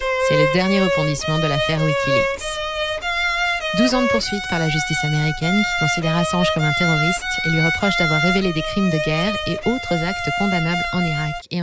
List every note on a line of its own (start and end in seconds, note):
0.00 0.58 C5
0.58 1.18 C#5
1.20 1.77 D#5
1.77 2.37 C#5
2.40 3.00 D#5
3.01 3.60 F5
3.60 3.90 D#5
3.91 4.21 C#5
4.21 5.41 F#5
5.41 6.01 F5
6.02 6.58 D#5
6.58 7.18 F5
7.21 7.80 F#5
7.80 8.40 F5
8.41 9.61 D#5
9.62 11.42 F5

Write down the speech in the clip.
C'est le dernier rebondissement de l'affaire Wikileaks. 12 ans de poursuite par la justice américaine qui considère Assange comme un terroriste et lui reproche d'avoir révélé des crimes de guerre et autres actes condamnables en Irak et